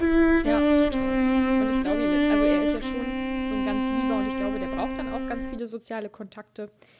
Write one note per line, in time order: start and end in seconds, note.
0.00 0.44 E4
0.44 0.91 D4
0.91 1.85 C4
1.85 2.78 D4
2.81 5.59 C4